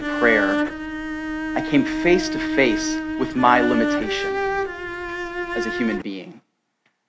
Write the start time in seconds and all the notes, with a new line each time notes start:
0.00 D4
0.68 D#4
3.35 D4
4.02 G4
4.65 F4